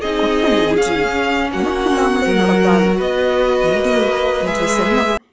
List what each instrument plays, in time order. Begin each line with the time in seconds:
0.00 cello C4, viola D#4, violin G#4 D#5
0.76 cello C#4, viola C#4, violin F5
1.51 cello A#3, violin F#4 F#5
2.22 cello F#3, viola F#4, violin A#4
2.97 cello B3, violin B4 D#5
3.72 cello A#3
4.45 cello G#3, viola G#4, violin E5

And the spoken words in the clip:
கொட்டன் ஊன்றி இலக்கில்லாமலே நடந்தால் ஏடியை என்ற செல்லம்